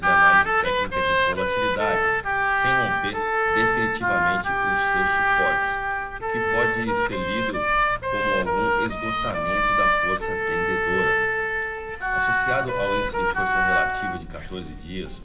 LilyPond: \new Staff \with { instrumentName = "oboe" } { \time 4/4 \tempo 4 = 135 g'4 a'8 b'8 c''4 b'4 | a'4 g'2 a'4~ | a'4 f'4 g'2~ | g'2 a'4. ais'8 |
c''4 d''4 c''4 ais'4 | dis''4 d''2 a'4~ | a'2. fis'4~ | fis'8 b'4 ais'8 fis'2 | }